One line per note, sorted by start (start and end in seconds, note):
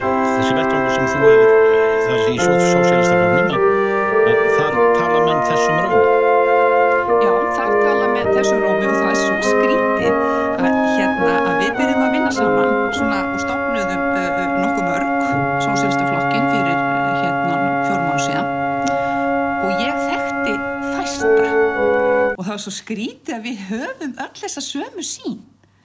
0.00 1.19 C4
0.00 2.36 E4
0.00 1.17 G4
0.00 2.33 C5
1.18 2.36 A3
1.18 2.36 A4
2.36 3.55 F3
2.36 3.52 A4
2.36 3.51 C5
2.36 3.51 F5
3.51 4.09 G3
3.51 4.70 G4
3.51 5.87 A#4
3.51 5.27 D5
4.09 4.68 A3
4.70 5.88 A#3
4.70 8.23 F4
5.28 5.87 D#5
5.88 7.05 A3
5.88 7.07 C5
5.88 7.07 F5
7.07 7.64 A#3
7.07 9.40 A#4
7.07 8.24 D5
7.64 8.23 G#3
8.23 9.40 G3
8.23 8.81 D#4
8.23 10.59 D#5
8.81 9.40 C#4
9.40 9.99 G#3
9.40 10.01 C4
9.40 21.17 G#4
10.00 10.57 A#3
10.00 10.59 C#4
10.57 11.16 C4
10.57 11.16 D#4
10.57 11.74 G#5
11.16 11.76 A#3
11.16 11.75 C#4
11.74 12.35 C4
11.74 12.32 D#4
11.74 12.33 F#5
12.32 12.94 G#3
12.32 12.91 C4
12.32 21.17 F5
12.92 22.33 C#4
12.92 15.30 C#4
15.32 18.83 C#3
18.83 21.19 C#4
21.18 21.76 A3
21.18 21.75 A4
21.18 22.35 F#5
21.75 22.35 G#3
21.75 22.34 B4